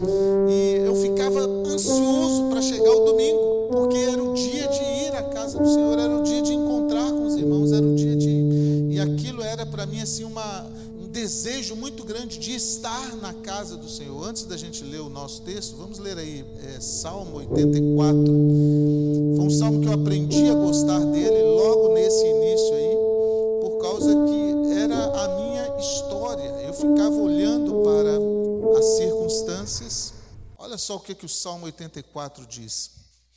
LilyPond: \new Staff \with { instrumentName = "tuba" } { \time 4/4 \tempo 4 = 65 g2 c'4 a4 | b4 cis'4 d'2 | d2 a2~ | a1~ |
a2. d4~ | d2 d'4 a4~ | a2 d'4 cis'4~ | cis'4 d'4 gis4 a4 | }